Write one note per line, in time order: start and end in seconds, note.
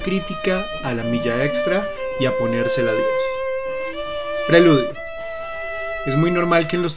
0.00 0.97 D#5
1.00 1.96 D5
1.96 3.93 C5
3.93 4.91 D5
4.94 6.89 E5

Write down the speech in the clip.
crítica a la milla extra y a ponerse la 10. Preludio. Es muy normal que en los